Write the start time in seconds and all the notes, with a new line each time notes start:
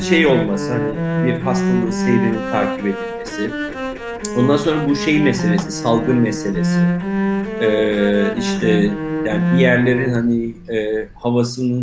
0.00 F#3
0.25 E3
0.47 D3
0.94 E3
1.41 F#3
1.87 G3
2.33 C4
2.79 A#3
3.30 D#4
3.49 D4
3.73 C4
3.97 A#3
4.20 G#3
4.65 A#3
4.90 G#3
5.14 G3
5.37 F3
5.61 D#3
6.53 F3
7.01 G3
7.44 A3
7.95 A#3
8.14 A3
8.36 G3
8.61 F3
8.86 D#3
9.30 F3
9.78 A#2